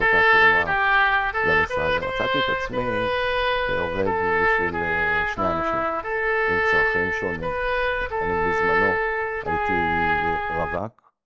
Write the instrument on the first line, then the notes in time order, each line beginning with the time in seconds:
oboe
0.00 A4
0.66 G4
1.33 A4
1.69 B4
2.00 C5
2.72 B4
4.05 A4
4.72 G#4
5.36 E4
6.03 A4
7.41 B4
8.10 A4
9.45 G#4